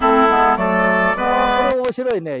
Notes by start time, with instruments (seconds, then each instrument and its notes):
0.00 bassoon A3, clarinet C4, oboe E4, flute A4
0.28 bassoon G#3, clarinet B3
0.56 bassoon F#3, clarinet A3, oboe A4, flute D5
1.15 bassoon G#3, clarinet B3, oboe B4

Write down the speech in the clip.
ああ、これ面白いね。